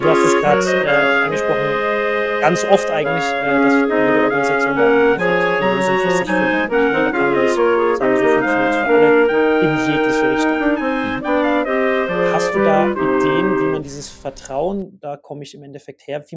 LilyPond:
<<
  \new Staff \with { instrumentName = "trumpet" } { \time 4/4 \tempo 4 = 139 cis''4. dis''8 f''4 dis''4~ | dis''2. f''4~ | f''4 dis''4 f''4 fis''4 | gis''4 ais''4. gis''4 fis''8~ |
fis''8 f''8 dis''8 cis''4 dis''4 f''8~ | f''4. g''2~ g''8~ | g''4 gis''4 g''8 f''8 dis''4 | d''2 c''2 | }
  \new Staff \with { instrumentName = "clarinet" } { \time 4/4 gis'4 ais'8 c''8 cis''4 c''4~ | c''2. cis''4 | gis'2. ais'4 | cis''2~ cis''8 c''4 ais'8~ |
ais'8 gis'4 ais'8 gis'8 g'4 c''8~ | c''8 ais'2.~ ais'8~ | ais'4 c''4 d''4 c''4~ | c''4 b'4 g'2 | }
  \new Staff \with { instrumentName = "clarinet" } { \time 4/4 f'4 fis'4 gis'2~ | gis'1 | cis'4 dis'4 cis'2 | gis'4. fis'4 dis'4 cis'8 |
dis'8 f'2 dis'4.~ | dis'8 d'4 dis'2~ dis'8~ | dis'2 d'4 g'4 | gis'4 g'8 f'8 dis'2 | }
  \new Staff \with { instrumentName = "bassoon" } { \time 4/4 cis'4 fis4 cis4 gis4~ | gis2. cis4 | cis'4 c'4 cis'4 ais4 | f4 fis4 f8 fis8 gis8 ais8 |
c'8 cis'8 c'8 ais4 c'8 ais8 gis8~ | gis8 ais4 dis2~ dis8 | dis'8 d'8 c'4 b4 c'4 | f4 g4 c2 | }
>>